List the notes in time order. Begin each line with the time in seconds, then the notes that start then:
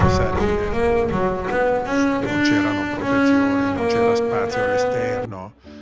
0.00 F#3
0.39 G#3
0.73 A#3
1.10 F#3
1.50 B3
1.85 C#4
2.25 D4
3.01 C#4
3.76 A#3
4.50 B3